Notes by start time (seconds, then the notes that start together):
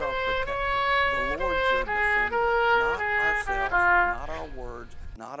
0.00 C5
0.46 C#5
1.39 C5
1.86 G#4
2.31 A#4
2.98 G#4
3.46 G4
3.70 F4